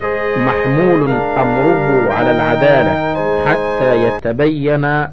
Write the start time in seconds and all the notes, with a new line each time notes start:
0.00 G#3 G#4 C5 D#5
1.05 D4 A#4 F5
1.62 G3
2.09 D#3 D#4 G5
3.14 G#3 C5 G#5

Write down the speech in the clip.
محمول أمره على العدالة حتى يتبين